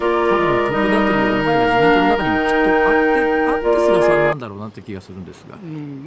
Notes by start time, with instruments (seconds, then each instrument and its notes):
0.00 bassoon A#3, clarinet F4, oboe A#4, flute D5
0.36 bassoon G#3
0.70 bassoon G3, clarinet D#4, flute D#5
1.45 bassoon A#3, flute F5
1.78 clarinet D4
2.16 bassoon D#3, clarinet D#4, flute G5
3.61 bassoon A#3, clarinet F4, flute D5
4.00 oboe G#4